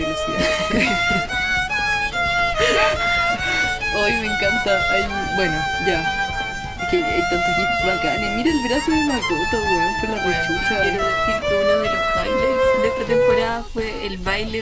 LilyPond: \new Staff \with { instrumentName = "violin" } { \time 4/4 \tempo 4 = 142 dis''2 f''4 fis''4 | gis''4 f''4 dis''4 f''4 | fis''4 gis''4 fis''4 f''4 | g''1 |
f''1 | ais''4 a''8 ais''16 c'''16 a''2 | g''2 e''4 d''4 | e''4 c''2 b'4 | }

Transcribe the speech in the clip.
velocidad. Hoy me encanta. Hay, bueno, ya. Que hay tantos gifs bacanes. Mira el brazo de Makoto, weón, por la Bueno, sí, rechucha. quiero decir que uno de los highlights de esta temporada fue el baile